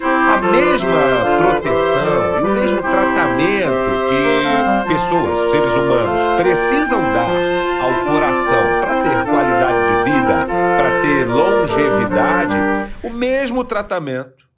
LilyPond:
<<
  \new Staff \with { instrumentName = "flute" } { \time 4/4 \tempo 4 = 149 c''4. d''8 e''4 f''4 | e''4 d''4. c''4.~ | c''4 e''2 f''4 | a''4 d''2 f''4 |
g''2 a''2~ | a''4 g''2 f''4 | g''2 f''4 c''4 | d''4 ais'4 c''4 ais'4 | }
  \new Staff \with { instrumentName = "oboe" } { \time 4/4 g'4 a'8 b'8 c''4. b'8 | c''4. a'8 b'4 g'4~ | g'4 c''2.~ | c''4 ais'2 c''4 |
d''4 c''2. | d''2 c''8 ais'8 a'4 | d''4 c''8 ais'8 a'2 | ais'4 d'4 a'4 g'4 | }
  \new Staff \with { instrumentName = "clarinet" } { \time 4/4 e'4 f'4 g'4 f'4 | g'4 a'4 g'8 f'8 e'4~ | e'4 g'2 c'4 | f'1~ |
f'4 e'4 f'2~ | f'2 e'4 f'4~ | f'4 e'4 f'2~ | f'4 g'4 d'2 | }
  \new Staff \with { instrumentName = "bassoon" } { \time 4/4 c'4 f4 c4 d4 | e4 f4 g4 c4~ | c4 c'4. ais8 a8 g8 | f4 ais2 a4 |
ais4 c'4 f4 f'8 e'8 | d'8 c'8 ais4 c'4 d'8 c'8 | ais4 c'4 f2 | ais4 a8 g8 fis4 g4 | }
>>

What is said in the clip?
a mesma proteção e o mesmo tratamento que pessoas, seres humanos, precisam dar ao coração para ter qualidade de vida, para ter longevidade, o mesmo tratamento